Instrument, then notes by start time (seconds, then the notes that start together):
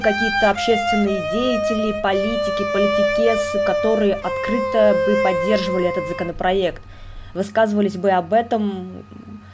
violin
0.00 G5
0.55 F5
1.06 D#5
2.11 D5
4.22 C5